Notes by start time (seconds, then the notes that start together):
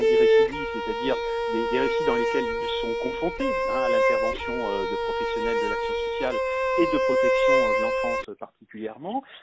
0.00 A4
0.51 A#4
3.38 C5
4.38 A#4
6.29 C5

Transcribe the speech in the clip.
on dit récits de vie c'est-à-dire des, récits dans lesquels ils sont confrontés hein, à l'intervention de professionnels de l'action sociale et de protection de l'enfance particulièrement